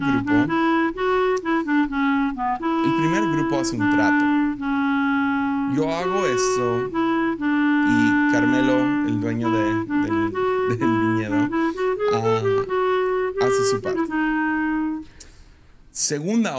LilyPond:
\new Staff \with { instrumentName = "clarinet" } { \time 4/4 \tempo 4 = 128 cis'8 d'8 e'4 fis'4 e'8 d'8 | cis'4 b8 e'2~ e'8 | d'4.~ d'16 cis'2~ cis'16~ | cis'8. fis'2 e'4 d'16~ |
d'1 | e'4 d'8 e'8 fis'4 e'4 | d'8 e'8 fis'8 gis'8 a'8 g'8 fis'4~ | fis'8 g'4 fis'16 e'16 dis'2 | }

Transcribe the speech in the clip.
grupo, el primer grupo hace un trato. Yo hago esto y Carmelo, el dueño del, viñedo, ah, hace su parte. Segunda